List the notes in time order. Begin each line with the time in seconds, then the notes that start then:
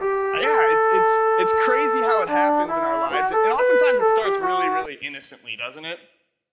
0.00 G4
0.43 A4
2.27 D4
2.68 E4
3.12 F#4
3.32 A4
3.57 B4
4.00 A4
4.23 G4
4.42 F#4